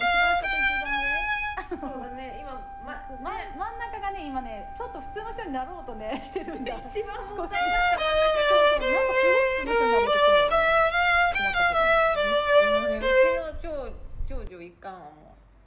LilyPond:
\new Staff \with { instrumentName = "violin" } { \time 4/4 \tempo 4 = 143 f''4 g''4 gis''2 | g''1~ | g''1~ | g''1~ |
g''2 f''4 dis''4 | d''4 c''2 ais'4 | d''4 e''4 f''4 g''8 f''8 | e''4 d''2 c''4 | }